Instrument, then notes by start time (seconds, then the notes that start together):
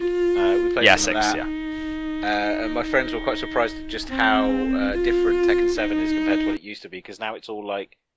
viola
0.00 F4
0.83 D#4
4.08 C4
4.94 F4
5.76 D#4